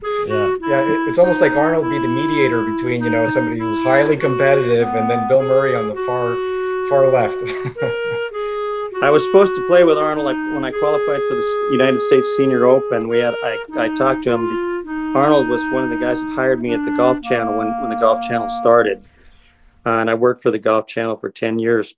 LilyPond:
\new Staff \with { instrumentName = "clarinet" } { \time 4/4 \tempo 4 = 101 gis'8 fis'8 e'4 dis'4 e'4~ | e'4 dis'4 e'4 fis'4 | b4 gis'4 fis'2~ | fis'4 ais'4 gis'4 fis'4~ |
fis'4 dis'4 gis'2~ | gis'2 ais'4 dis'4 | f'4 dis'2. | d'4 ais2. | }